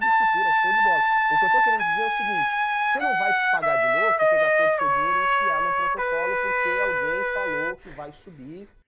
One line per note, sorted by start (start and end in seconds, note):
0.00 1.79 A5
1.79 2.99 G#5
2.99 3.59 F#5
3.61 4.18 E5
4.18 4.78 D#5
4.78 5.97 C#5
5.97 7.77 B4